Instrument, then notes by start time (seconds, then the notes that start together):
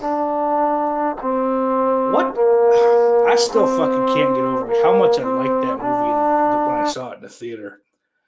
trombone
0.00 D4
1.21 C4
2.33 A#3
3.52 C4
4.65 A#3
5.20 C4
5.81 D4